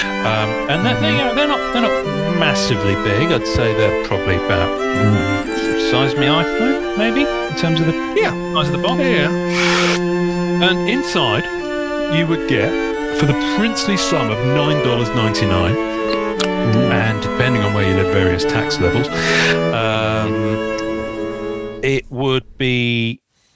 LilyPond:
<<
  \new Staff \with { instrumentName = "violin" } { \time 4/4 \tempo 4 = 88 g''4 fis''4 e''4 d''4 | e''4 c''4 d''4 e''8 f''8 | g''4 f''4 g''2 | a''1~ |
a''2~ a''8 g''8 fis''4~ | fis''8 e''8 d''4 e''8 d''8 cis''4 | d''4 e''2 fis''4 | e''8 d''8 cis''2. | }
  \new Staff \with { instrumentName = "violin" } { \time 4/4 b'8 c''8 d''4. c''8 b'4~ | b'4 a'4 g'2 | a'2 d''4 c''4~ | c''1~ |
c''4 d''4 a'4. b'8 | cis''4 b'2 a'4~ | a'4 b'4 a'2 | gis'4 e'2. | }
  \new Staff \with { instrumentName = "viola" } { \time 4/4 d'4. g'2~ g'8 | e'2 d'4 c'8 d'8 | e'4 d'8 f'4. e'4 | f'1~ |
f'2 e'4 d'4 | cis'4 fis'4 e'2 | d'8 cis'8 b4 cis'4 d'8 cis'8 | b4 a2 gis4 | }
  \new Staff \with { instrumentName = "cello" } { \time 4/4 g8 a8 b4 c'4 g4 | gis4 a4 b4 c'4 | cis'4 d'4 ais4 c'4 | f1 |
f'4 d'4 cis'4 d'4 | ais4 b8 a8 gis4 a8 gis8 | fis4 gis4 a4 d4 | e4 a,2. | }
>>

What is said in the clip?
um and that they you know they're not they're not massively big i'd say they're probably about size my iphone maybe in terms of the Yeah. size of the box Yeah. and inside you would get for the princely sum of $9.99 Ooh. and depending on where you live various tax levels um it would be